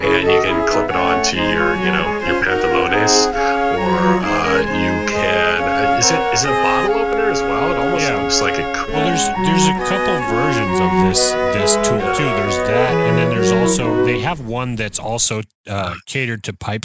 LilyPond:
<<
  \new Staff \with { instrumentName = "flute" } { \time 4/4 \tempo 4 = 135 cis''8 dis''8 e''4 fis''4 gis''4~ | gis''4. fis''2 f''8~ | f''8 ais''4 gis''2 dis''8~ | dis''8 f''4 fis''4 gis''4 f''8~ |
f''1 | fis''4 ais''4 gis''2 | ais''4 dis''4 e''4 fis''8 e''8 | dis''4 cis''2 b'4 | }
  \new Staff \with { instrumentName = "viola" } { \time 4/4 gis'8 a'8 gis'4 cis''4 c''8 cis''8~ | cis''4 c''8 ais'4 gis'4 cis''8~ | cis''4. c''8 ais'8 c''4.~ | c''8 cis''2 dis''4 cis''8~ |
cis''1~ | cis''2 dis''4 cis''4~ | cis''4 b'2 cis''4~ | cis''8 b'4. ais'4 fis'4 | }
  \new Staff \with { instrumentName = "saxophone" } { \time 4/4 e'8 fis'8 e'8 dis'8 cis'4 dis'8 f'8 | fis'8 gis'8 f'8 fis'8 f'8 dis'4 gis'8~ | gis'8 fis'8 f'8 dis'8 cis'8 dis'4 gis'8~ | gis'4. ais'4 gis'4.~ |
gis'1 | cis'4 fis'2 f'4 | fis'2 gis'4 fis'4~ | fis'8 gis'16 a'16 gis'4 fis'8 e'8 dis'4 | }
  \new Staff \with { instrumentName = "cello" } { \time 4/4 cis4 cis'8 b8 a4 gis4 | fis8 gis8 cis'8 dis'8 cis'8 c'4 cis'8~ | cis'8 fis4 gis2~ gis8~ | gis8 cis'4 c'8 ais8 c'4 cis'8~ |
cis'1 | a8 gis8 fis4 b4 cis'4 | fis4 b4 gis4 ais4 | b4 e4 fis4 b,4 | }
>>